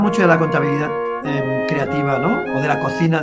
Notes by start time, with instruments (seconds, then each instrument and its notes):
0.00 tuba A#3, trombone F4, horn A#4, trumpet C#5
1.21 tuba C4, trombone D#4, horn G#4, trumpet D#5
1.85 trombone C#4, tuba C#4, trumpet F5
2.43 tuba C4, trombone D#4, trumpet G#5